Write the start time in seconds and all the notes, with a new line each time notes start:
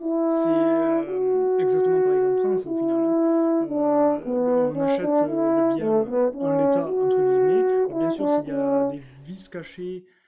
0.00 E4
1.07 F#4
2.66 E4
3.68 D4
4.25 B3
4.72 C#4
5.01 D4
5.27 E4
5.78 A3
6.06 B3
6.33 C#4
6.85 F#4
7.90 E4
8.18 D4
8.44 C#4